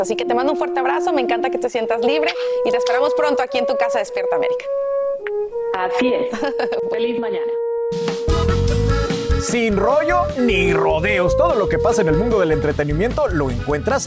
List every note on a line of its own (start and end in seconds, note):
0.00 1.73 F4
1.75 2.32 A#4
2.32 3.47 B4
3.47 4.04 C#5
4.06 4.60 B4
4.60 5.18 C#5
5.19 5.48 G#4
5.51 5.77 A#4
5.77 6.35 B4
6.35 9.78 A#4
9.78 10.36 D5
10.39 10.96 G4
10.98 11.55 C5
11.55 12.70 A#4